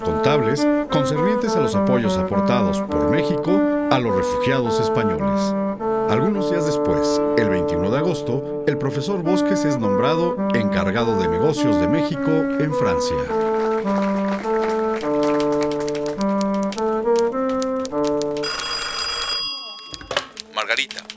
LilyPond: \new Staff \with { instrumentName = "bassoon" } { \time 4/4 \tempo 4 = 104 a4 d'8 c'8 b8 a8 g8 fis8 | g4 d4 d'4 b4 | a4 g4 a4 d4~ | d1 |
d'4 b4 g4 a4 | d'4 cis'4 b4 a4 | g4 a4 d2 | g4 a8 ais8 c'4 d4 | }